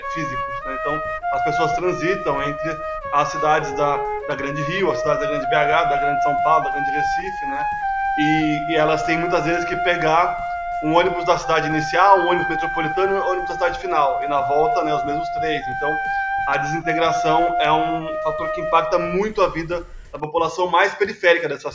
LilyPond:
\new Staff \with { instrumentName = "flute" } { \time 4/4 \tempo 4 = 100 cis''4 dis''4 f''4 dis''4~ | dis''4 cis''4 gis'4 cis''4 | dis''4 f''2 g''4 | gis''4 g''4 f''2~ |
f''2. g''4~ | g''2. f''4~ | f''2 g''2 | f''2 dis''2 | }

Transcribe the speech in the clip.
é, físicos. Né? Então, as pessoas transitam entre as cidades da, da Grande Rio, as cidades da Grande BH, da Grande São Paulo, da Grande Recife, né? E, e, elas têm muitas vezes que pegar um ônibus da cidade inicial, um ônibus metropolitano e um ônibus da cidade final. E na volta, né, os mesmos três. Então, a desintegração é um fator que impacta muito a vida da população mais periférica dessas